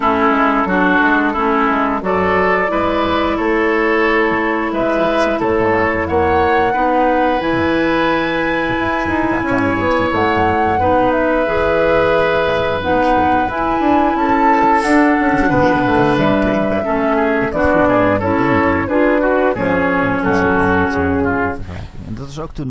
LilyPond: <<
  \new Staff \with { instrumentName = "flute" } { \time 4/4 \tempo 4 = 89 a'2. d''4~ | d''4 cis''2 e''4 | cis''4 fis''2 gis''4~ | gis''2. fis''4~ |
fis''8 e''2~ e''8 fis''4 | gis''4 a''4 fis''2 | e''2 d''4 cis''4 | b'4 cis''4 a'4 gis'4 | }
  \new Staff \with { instrumentName = "oboe" } { \time 4/4 e'4 fis'4 e'4 a'4 | b'4 a'2 b'4 | a'4 cis''4 b'2~ | b'2 cis''2 |
b'1~ | b'4 a'2 b'4~ | b'4 a'8 gis'8 fis'8 gis'8 a'4 | gis'8 fis'8 gis'4 fis'4. f'8 | }
  \new Staff \with { instrumentName = "clarinet" } { \time 4/4 cis'4 d'4 cis'4 fis'4 | e'1~ | e'2 dis'4 e'4~ | e'1 |
dis'4 gis'2 dis'4 | e'2 d'2~ | d'4 cis'4 d'4 e'4 | f'8 fis'8 cis'2. | }
  \new Staff \with { instrumentName = "bassoon" } { \time 4/4 a8 gis8 fis8 gis8 a8 gis8 fis4 | gis4 a2 gis4 | a4 ais4 b4 e4~ | e4 e'8 dis'8 cis'8 b8 a4 |
b4 e2 b4 | e'8 d'8 cis'4 d'8 cis'8 b8 a8 | g4 a4 b4 cis'4 | d'4 f4 fis4 cis4 | }
>>